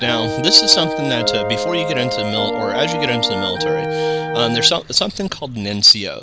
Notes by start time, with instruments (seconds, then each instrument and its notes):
0.00 trombone D#4, tuba D#4, horn A#4, trumpet G5
1.16 tuba G#3, horn C5, trumpet F5
2.34 tuba A#3, trombone D4, horn A#4
3.54 tuba D#3, trombone A#3, trumpet G5